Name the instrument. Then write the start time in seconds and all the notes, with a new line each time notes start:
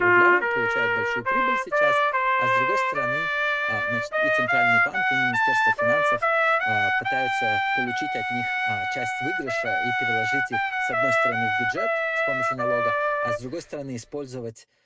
trumpet
0.00 F4
0.40 A#4
1.25 C5
1.71 D5
2.12 C5
2.94 D5
4.11 D#5
4.47 F5
4.93 F#5
5.33 A5
5.77 D5
6.21 E5
6.60 F#5
7.04 G5
7.86 F#5
9.46 E5
9.64 F#5
10.51 G5
10.71 F#5
10.93 E5
11.32 F#5
11.76 E5
12.58 D5